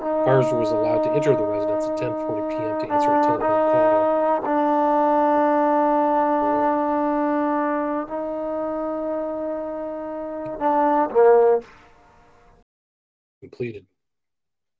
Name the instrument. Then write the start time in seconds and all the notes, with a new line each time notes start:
trombone
0.00 D#4
2.89 D4
3.41 D#4
4.45 D4
8.07 D#4
10.59 D4
11.10 A#3